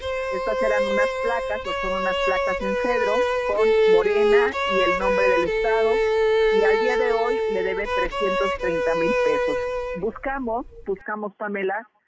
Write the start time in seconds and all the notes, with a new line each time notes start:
0.00 C5
1.64 C#5
2.59 B4
3.57 A4
4.03 G#4
4.52 C#5
5.00 B4
5.45 A4
7.84 B4
8.11 C#5
8.58 B4